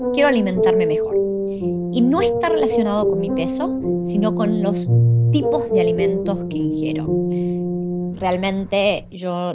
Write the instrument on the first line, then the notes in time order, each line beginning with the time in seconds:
tuba
0.00 B3
0.55 A3
1.09 G3
1.60 F3
2.18 A#3
2.46 A3
2.70 A#3
3.00 G3
3.27 C4
3.83 F3
4.86 A#2
5.42 A#3
5.68 A3
5.97 G3
6.24 F3
6.50 D#3
7.06 F3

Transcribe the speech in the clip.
quiero alimentarme mejor. Y no está relacionado con mi peso, sino con los tipos de alimentos que ingiero. Realmente yo